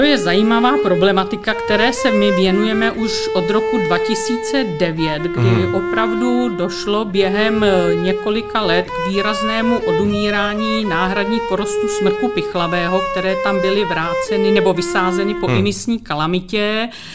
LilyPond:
\new Staff \with { instrumentName = "violin" } { \time 4/4 \tempo 4 = 122 gis'2. ais'4 | c''4 f'8 g'8 a'2~ | a'2 ais'8 f'4.~ | f'2~ f'8 gis'4.~ |
gis'4. a'8 b'8 cis''4 b'8 | a'8 dis''4 cis''8 b'8 ais'4 gis'8~ | gis'4. cis''4. c''4 | ais'8 c''8 a'4 f'2 | }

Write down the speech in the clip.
je zajímavá problematika, které se my věnujeme už od roku 2009, kdy mm. opravdu došlo během eh, několika let k výraznému odumírání náhradních porostů smrku pichlavého, které tam byly vráceny nebo vysázeny po mm. emisní kalamitě